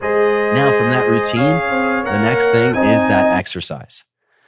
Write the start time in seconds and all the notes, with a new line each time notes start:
0.01 G#3 G#4 C5 D#5
1.35 C#4 C#5 F5
1.70 C4
2.04 A#3 A#4 F#5
2.73 C4 D#4 D#5 G#5